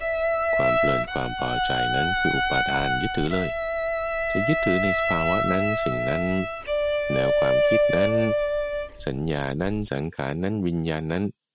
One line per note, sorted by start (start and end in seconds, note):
0.00 1.07 E5
1.07 3.29 F#5
3.30 6.63 E5
6.66 8.88 D5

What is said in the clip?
ความเพลินความพอใจนั้นคืออุปาทานยึดถือเลยจะยึดถือในสภาวะนั้นสิ่งนั้นแนวความคิดนั้นสัญญานั้นสังขารนั้นวิญญาณนั้น